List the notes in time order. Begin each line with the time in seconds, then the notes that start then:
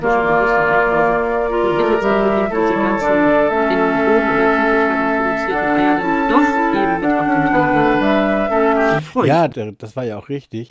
0.00 A#3 F4 D5
1.48 F4 A#4
1.76 A3
1.99 G3 G4 E5
2.49 A3 E4 A4 C#5
2.73 G3
2.99 D3 D4 D5
3.49 A3 C#4 E5
5.49 D4 F#5
5.98 C#4 E4 A5
6.27 D4
6.53 E4
6.74 G5
7.00 D4 F#5
7.26 C#4
7.51 B3 B4
7.73 A3
7.99 G3 E5
8.48 A3 C#4 A4
8.75 G4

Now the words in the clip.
bisschen bewusster einkaufen und nicht jetzt unbedingt diese ganzen in Boden- oder Käfighaltung produzierten Eier dann doch eben mit auf dem Teller landen. Ja, das war ja auch richtig.